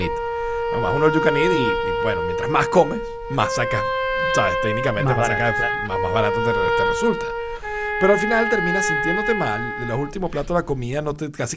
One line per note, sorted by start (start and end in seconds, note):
0.00 3.38 A#4
3.38 5.06 C5
5.06 5.89 G#4
5.89 7.58 A#4
7.62 10.16 G#4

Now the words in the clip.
Eat. No, más un All You Can Eat y, y, bueno, mientras más comes, más sacas, ¿sabes? Técnicamente más, más, barato, sacas, claro. más, más barato te, te resulta. Pero al final terminas sintiéndote mal, los últimos platos de la comida no te, casi